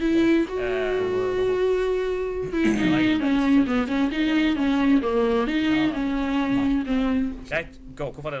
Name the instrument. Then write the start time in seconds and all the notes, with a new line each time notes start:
viola
0.00 E4
0.48 F#4
2.52 E4
2.76 D#4
3.20 C#4
3.67 B3
3.87 C#4
4.11 D#4
4.56 C#4
5.01 A#3
5.47 D#4
5.93 C#4
6.86 C4